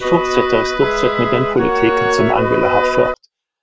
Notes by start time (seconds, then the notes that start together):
0.00 B3 F#4 B4 D#5
0.79 G#3 G#4 E5
1.55 A#3 F#4 C#5 F#5
2.16 E5
2.34 B3 B4 D#5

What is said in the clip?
fortsätter i stort sett med den politiken som Angela har fört.